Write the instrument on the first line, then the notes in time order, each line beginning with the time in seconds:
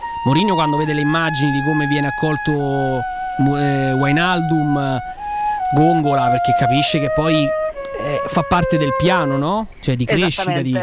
flute
0.00 A#5
0.85 G#5
2.57 F#5
5.16 G#5
5.58 F#5
6.02 F5
6.86 D#5
7.74 C#5
8.59 C5